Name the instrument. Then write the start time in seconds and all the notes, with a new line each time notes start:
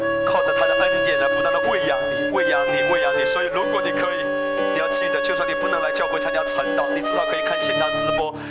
clarinet
0.00 C#5
2.34 C5
3.50 C#5
7.02 D#5